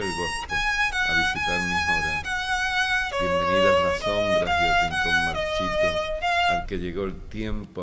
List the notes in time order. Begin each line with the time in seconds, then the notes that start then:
0.00 A#5
0.49 G#5
0.92 F#5
1.35 G#5
2.23 F#5
3.11 C#5
4.01 D#5
4.46 F5
4.90 F#5
5.34 D#5
6.20 F5